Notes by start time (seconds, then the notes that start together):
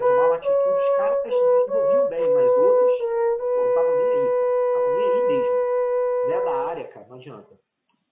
0.00 B4
0.42 C#5
1.28 B4
1.68 C#5
2.16 B4
2.99 A#4
3.39 B4